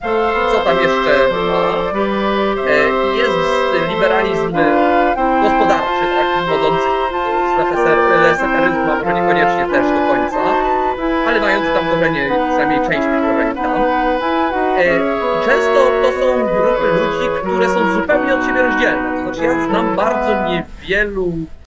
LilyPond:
<<
  \new Staff \with { instrumentName = "flute" } { \time 4/4 \tempo 4 = 93 f''4 e''4 d''2 | e''2. f''4 | g''4 a''4 ais''4 a''4 | g''2 f''4 gis''4 |
a''4 gis''2 fis''4 | e''4 fis''4 gis''8 fis''8 e''4~ | e''4 dis''4 cis''2 | b'2. e''4 | }
  \new Staff \with { instrumentName = "oboe" } { \time 4/4 c''2. b'4 | c''2. b'4 | c''1 | d''4 c''8 ais'8 a'4 b'4 |
c''8 b'2.~ b'8 | gis'8 a'8 b'2 cis''4~ | cis''4. b'4. ais'4 | fis'2 gis'8 a'8 b'4 | }
  \new Staff \with { instrumentName = "clarinet" } { \time 4/4 a'4 g'4 a'4 g'4~ | g'2 a'8 g'8 f'4 | e'4 f'4 g'4 f'4~ | f'4 e'4 f'2 |
fis'4 e'2 dis'4 | e'4 dis'4 e'8 fis'8 gis'4 | fis'4. gis'16 a'16 gis'4 fis'8 e'8 | dis'2 e'4 b4 | }
  \new Staff \with { instrumentName = "bassoon" } { \time 4/4 a8 b8 c'4 f4 g4 | c'4 b4 a4 d'4 | c'4 f'4 e'4 f'4 | ais4 c'4 f4 d'4 |
dis'4 e'4 e4 b4 | cis'4 b4 e'8 dis'8 cis'8 b8 | ais4 b4 e4 fis4 | b,2 e8 fis8 gis4 | }
>>